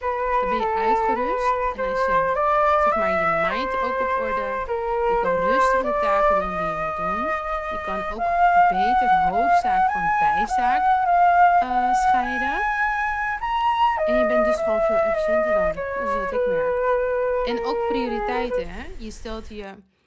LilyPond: \new Staff \with { instrumentName = "flute" } { \time 4/4 \tempo 4 = 103 b'4 a'4 b'4 c''4 | d''4 e''4 c''2 | ais'4 c''4 d''4 dis''4~ | dis''2 f''4 fis''4 |
f''8 fis''8 gis''4 fis''4 f''4 | fis''4 gis''2 ais''4 | dis''4 e''4 dis''4 cis''4 | b'2 ais'4 gis'8 ais'16 b'16 | }